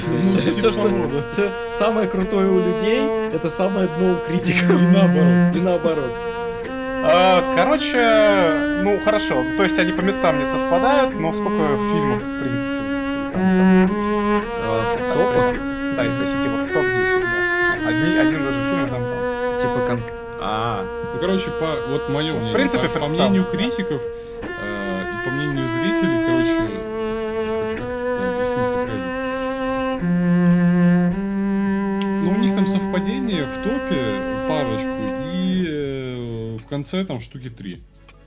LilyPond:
\new Staff \with { instrumentName = "cello" } { \time 4/4 \tempo 4 = 54 ais,4 ais4 a4 ais4 | f4 ais4 c'4 d'4 | dis'4 c'4 gis4 cis'4 | fis8 gis8 ais8 b8 cis'4 fis'8 f'8 |
dis'8 cis'8 b4 ais2~ | ais2 f'4 e'4 | a4 b4 c'4 f4 | g2 c'2 | }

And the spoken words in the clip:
То есть Ну, все, типа что того, да. самое крутое у людей, это самое дно у критиков. И наоборот. И наоборот. Э, Короче, ну хорошо, то есть они по местам не совпадают, но сколько фильмов, в принципе, и там, и там есть. А В Вот так топах, примерно. Да, из Как? 10, вот в топ-10, да. Одни, один и тот же фильм, и там, и там. типа конк... А, Ну, короче, по вот мое Ну, в мнение, принципе, по, по мнению да. критиков э, и по мнению зрителей, короче, как, как это объяснить-то правильно? Ну, у них там совпадение в топе парочку и э, в конце там штуки три.